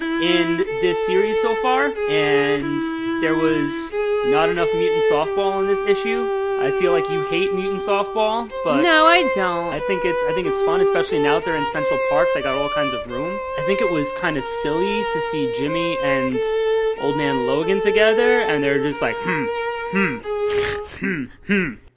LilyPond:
\new Staff \with { instrumentName = "violin" } { \time 4/4 \tempo 4 = 92 e'4 a'2 gis'4 | e'2 gis'4 a'4 | g'1~ | g'4 c''2 b'4 |
g'4 a'8 ais'8 c''4 d''4 | c''2 ais'2 | c''4 a'4 ais'4 a'4~ | a'4 ais'2 gis'4 | }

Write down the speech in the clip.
in this series so far, and there was not enough mutant softball in this issue. I feel like you hate mutant softball, but no, I don't. I think it's I think it's fun, especially now that they're in Central Park. They got all kinds of room. I think it was kind of silly to see Jimmy and Old Man Logan together, and they're just like, hmm, hmm, hmm, hmm.